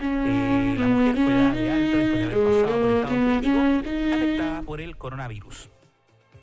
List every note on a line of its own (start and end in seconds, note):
0.00 0.77 C#4
0.77 1.15 B3
1.15 1.52 C#4
1.52 2.29 D#4
2.31 2.67 G#3
2.67 3.06 A#3
3.08 3.43 B3
3.43 3.81 C#4
3.85 4.62 D#4